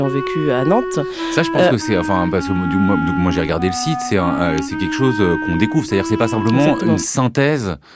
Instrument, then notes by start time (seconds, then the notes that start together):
clarinet
0.00 F#4
1.14 E4
1.76 D#4
2.34 C#4
3.54 B3
4.13 C#4
4.68 D#4
5.87 E4